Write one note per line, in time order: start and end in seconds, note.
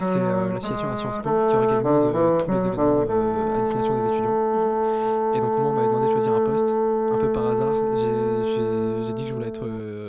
0.00 0.59 F#3
0.62 1.23 G#3
1.24 1.83 A3
1.83 2.12 D3
2.12 2.43 E3
2.47 2.75 F#3
2.75 3.06 D3
3.06 9.80 A3